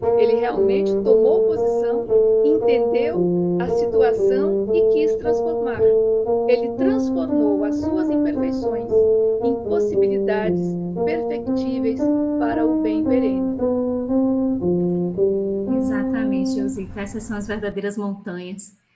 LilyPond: \new Staff \with { instrumentName = "tuba" } { \time 4/4 \tempo 4 = 115 ais4 g4 a4 ais4 | a4 ais4 f4 ais8 a8 | g4 a4 ais4 a4 | ais4 c'4 d'4 dis'8 d'8 |
c'8 ais8 a4 ais8 gis8 g4 | f4 ais4 c'4 d'4 | dis'4 c'4 b4 c'4 | f4 g4 c'2 | }